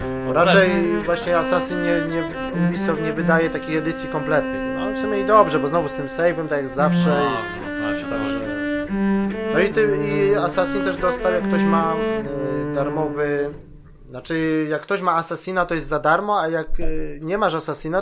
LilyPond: \new Staff \with { instrumentName = "cello" } { \time 4/4 \tempo 4 = 142 c4 f8 g8 gis8 ais8 c'4 | d'4 e'8 c'8 f8 g8 a8 f8 | c'1~ | c'1 |
f4 f'4 d'4 cis'4 | d'4 g4 a4 d4~ | d4 cis'4 b8 a8 g4 | a4 d2. | }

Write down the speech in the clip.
Bo to Raczej właśnie Assassin nie, nie, Ubisoft nie wydaje takich edycji kompletnych. No w sumie i dobrze, bo znowu z tym save'em, tak jak zawsze. No, i, no, no, się to chodzi. także... No i, ty, i Assassin też dostał, jak ktoś ma y, darmowy. Znaczy, jak ktoś ma Assassina, to jest za darmo, a jak y, nie masz Assassina,